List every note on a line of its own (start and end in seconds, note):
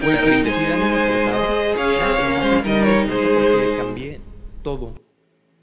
0.00 0.43 D#4
0.00 1.33 D#4
0.00 0.45 A#4
0.00 0.44 G5
0.43 1.74 G#3
0.43 1.75 C5
0.43 1.31 G#5
1.31 2.19 G#4
1.31 1.75 D#5
1.75 1.98 C#4
1.75 2.40 C#5
1.75 2.64 F5
2.00 2.19 C4
2.19 2.41 A#3
2.19 2.62 C#4
2.40 2.63 G#3
2.40 2.62 C5
2.63 3.07 G3
2.63 3.95 D#4
2.63 3.07 A#4
2.63 2.83 D#5
2.83 3.05 C#5
3.07 3.95 G#3
3.07 3.96 G#4
3.07 3.97 C5